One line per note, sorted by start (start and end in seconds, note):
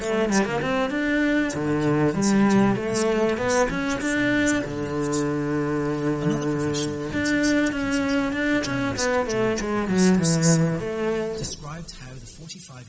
0.00 0.29 A3
0.29 0.44 G3
0.44 0.60 A#3
0.61 0.90 C4
0.90 1.52 D4
1.55 2.14 D3
2.14 2.75 G3
2.75 3.37 A3
3.37 3.68 B3
3.69 4.00 C#4
4.01 4.63 D4
4.64 7.11 D3
7.12 7.72 D4
7.72 8.32 C#4
8.32 8.63 D4
8.64 8.95 C#4
8.96 9.26 B3
9.26 9.57 A3
9.60 9.88 G#3
9.88 10.18 F#3
10.18 10.79 E3
10.79 11.41 A3